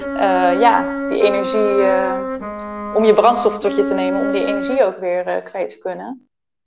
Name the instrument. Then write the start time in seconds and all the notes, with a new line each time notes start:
bassoon
0.00 C#4
1.19 C4
2.40 G#3
3.61 C#4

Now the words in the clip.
ja, die energie, om je brandstof tot je te nemen, om die energie ook weer kwijt te kunnen.